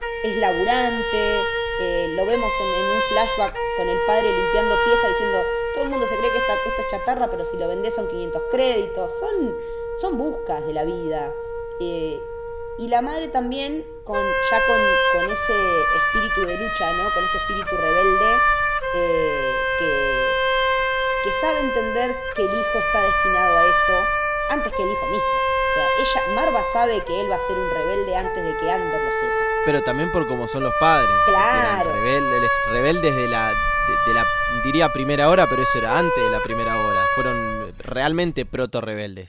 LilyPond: \new Staff \with { instrumentName = "oboe" } { \time 4/4 \tempo 4 = 51 ais'2 c''4 ais'4~ | ais'4 c''4 ais'2~ | ais'1 | c''4 d''4 dis''4 d''4 |
c''2. d''4~ | d''4 c''2 b'4 | a'2 d''4 cis''4 | d''2 cis''8 b'8 cis''4 | }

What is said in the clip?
es laburante, eh, lo vemos en, un flashback con el padre limpiando piezas diciendo, todo el mundo se cree que esto es chatarra, pero si lo vendés son 500 créditos, son, son buscas de la vida. Eh, y la madre también, con, ya con, con, ese espíritu de lucha, ¿no? con ese espíritu rebelde, eh, que, que sabe entender que el hijo está destinado a eso antes que el hijo mismo. O sea, ella, Marva sabe que él va a ser un rebelde antes de que Andor lo sepa. Pero también por cómo son los padres. Claro. Rebeldes, rebeldes de la, de, de la, diría primera hora, pero eso era antes de la primera hora. Fueron realmente proto-rebeldes.